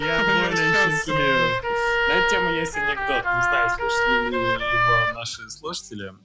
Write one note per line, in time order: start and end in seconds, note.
0.00 0.50 A#4
0.50 1.04 A4
1.08 1.62 C5
1.62 2.71 A#4
2.73 2.95 G#4
2.95 3.22 G4
3.24 3.78 F4
3.78 4.31 A#4
4.31 4.58 C5
4.59 5.13 D5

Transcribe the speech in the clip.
Я более счастливый. На эту тему есть анекдот. Не знаю, слушали ли его наши слушатели.